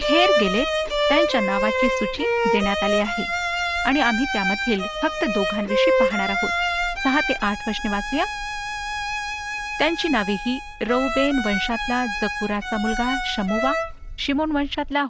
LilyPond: \new Staff \with { instrumentName = "violin" } { \time 4/4 \tempo 4 = 138 d''4 dis''4 d''4 c''4~ | c''4 ais'4 dis''4 f''4~ | f''4 g''2 dis''4~ | dis''4 c''4 f''2 |
g''4 gis''2.~ | gis''1~ | gis''4 e''4 fis''4 gis''4~ | gis''4 fis''2 e''4 | }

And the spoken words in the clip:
हेर गेलेत त्यांच्या नावाची सूची देण्यात आली आहे आणि आम्ही त्यामधील फक्त दोघांविषयी पाहणार आहोत. सहा ते आठ वशने वाचूया. त्यांची नावे ही रौबेन वंशातला जकुराचा मुलगा शमुवा शिमोन वंशातला